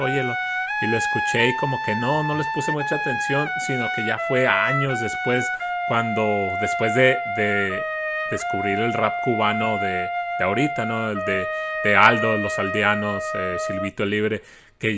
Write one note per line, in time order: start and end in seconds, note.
0.00 0.67 F#5
0.67 1.36 G#5
1.36 2.76 A5
2.78 3.46 G#5
3.46 4.15 F#5
4.17 4.86 E5
4.88 5.58 F#5
5.59 7.69 F5
7.69 8.38 D#5
8.39 11.14 F5
11.14 13.93 D#5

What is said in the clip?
óyelo. Y lo escuché y como que no, no les puse mucha atención, sino que ya fue años después, cuando, después de, de descubrir el rap cubano de, de ahorita, ¿no? El de, de Aldo, Los Aldeanos, eh, Silvito Libre, que